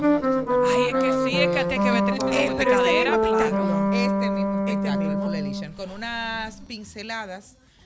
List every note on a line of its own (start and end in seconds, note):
0.00 0.21 D4
0.21 0.42 C4
0.46 0.89 B3
0.90 1.31 C4
1.31 1.74 F3
1.74 2.16 G3
2.16 2.60 C3
2.62 3.05 B3
3.05 3.49 A3
3.49 5.66 G3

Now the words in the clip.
Vamos a presentarlo. Ay, en es que sí, es que te que vete con Eh, ropa y pero este mismo claro. espectáculo. Este mismo espectáculo, mismo. el Full Edition, con unas pinceladas